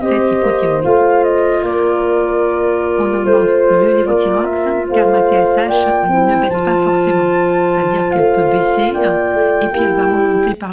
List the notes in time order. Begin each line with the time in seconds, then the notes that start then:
0.00 C4 G4 C5 D#5
0.42 A#3
0.81 A3 F4 F5
1.23 D#5
1.62 A#3 A#4 D5
3.24 A3 C5
4.05 A#3 A#4 D5
4.44 E5
4.87 A3 C5 F5
5.65 A#3 D5 G5
6.07 C4 E4 C5
6.49 F3 F4 A5
8.10 A3 F5
8.93 A#3 D5 G5
9.34 A3
9.71 A#3 E4 G4
10.12 G3